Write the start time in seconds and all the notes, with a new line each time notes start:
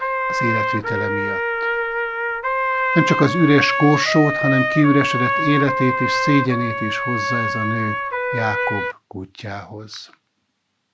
0.00 C5
0.83 A#4
2.43 C5
3.23 C#5
4.05 D#5
4.83 C#5
5.66 C5
6.49 C#5
8.11 B4